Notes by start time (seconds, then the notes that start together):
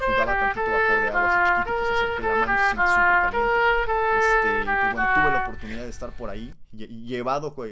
0.00 C5
0.26 G4
0.56 A4
1.12 F4
1.65 A#4
2.22 A4
2.46 G4
2.76 F4
3.32 A#4
3.87 A4
4.66 G4
4.96 F#4